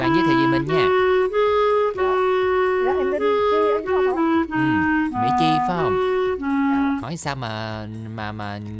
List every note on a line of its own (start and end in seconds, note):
0.01 0.64 E4
0.66 1.29 F#4
1.29 1.93 G#4
1.94 3.16 F#4
3.16 3.80 G#4
3.83 4.13 F#4
4.13 4.44 E4
4.48 5.09 D#4
5.09 5.73 B3
5.74 6.37 F#4
6.37 7.01 C#4